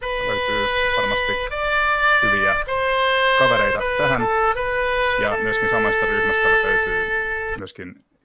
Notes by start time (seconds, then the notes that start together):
0.01 B4
1.50 D5
2.67 C5
3.79 B4
4.18 A4
4.55 B4
5.30 A4